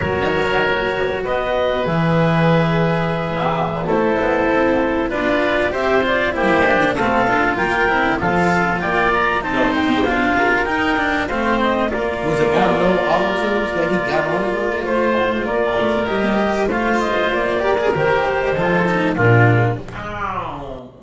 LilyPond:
<<
  \new Staff \with { instrumentName = "clarinet" } { \time 4/4 \tempo 4 = 97 cis''2 dis''4 e''4~ | e''2~ e''16 c''4.~ c''16~ | c''16 d''4 e''8 d''8 c''4 f''8.~ | f''16 g''4 f''4 g''8 ais''8 a''8 g''16~ |
g''16 f''4 g''4 f''8 dis''8 d''8.~ | d''1 | c''4 d''4 dis''4 f''8 dis''8 | d''4 c''2 ais'4 | }
  \new Staff \with { instrumentName = "oboe" } { \time 4/4 ais'2 b'2~ | b'2~ b'16 a'4.~ a'16~ | a'16 b'4 c''4 g'4 a'8.~ | a'16 ais'4 a'4 d''4 c''8.~ |
c''8. ais'4. c''4 ais'8.~ | ais'1 | c''4 ais'2 c''4~ | c''8 ais'4. a'4 f'4 | }
  \new Staff \with { instrumentName = "cello" } { \time 4/4 fis'2. gis'4~ | gis'2~ gis'16 e'4.~ e'16~ | e'16 f'4 g'8 f'8 e'8 d'8 c'8 f'16~ | f'8. e'8 f'2 dis'8.~ |
dis'16 f'4 dis'8 d'8 c'4 f'8.~ | f'1~ | f'2 g'4 f'4~ | f'8 g'16 gis'16 g'4 f'8 dis'8 d'4 | }
  \new Staff \with { instrumentName = "double bass" } { \time 4/4 fis2 b4 e4~ | e2~ e16 a8 b8 c'8.~ | c'16 d'4 c'4 ais4 a8 d'16~ | d'16 ais8 c'8 f4 ais4 c'8.~ |
c'16 d'4 dis'4 a4 ais8.~ | ais1 | a4 ais8 a8 g4 a4 | ais4 dis4 f4 ais,4 | }
>>